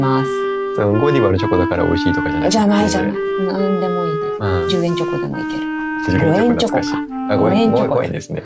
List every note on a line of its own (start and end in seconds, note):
0.00 0.88 G4
0.90 1.34 F4
1.34 1.73 E4
1.73 2.61 D4
2.67 3.11 D#4
3.11 3.54 G4
3.54 4.41 G#4
4.41 4.84 G4
4.84 5.29 F4
5.29 6.62 D#4
6.63 7.06 D4
7.06 7.93 C4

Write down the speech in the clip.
ますそのゴディバのチョコだから美味しいとかじゃなくて。じゃないじゃない何でもいいですまあ、10円チョコでもいける10五円チョコか。あ、5円五円チョコ5円ですね。